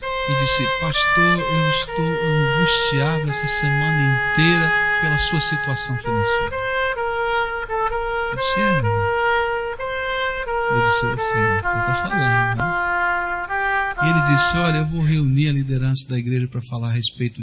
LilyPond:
\new Staff \with { instrumentName = "oboe" } { \time 4/4 \tempo 4 = 129 c''2 d''4 c''4 | ais'2. gis'4~ | gis'1~ | gis'4 ais'4 c''4 ais'4~ |
ais'8 a'8 ais'4 c''4 ais'4~ | ais'4 c''4. ais'4. | a'4 f'4 g'4 f'4~ | f'4 g'4 f'2 | }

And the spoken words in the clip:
e disse: Pastor, eu estou angustiado essa semana inteira pela sua situação financeira. Eu disse: É, meu irmão. E eu disse: Ô oh, Senhor, você está falando, né? E ele disse: Olha, eu vou reunir a liderança da igreja para falar a respeito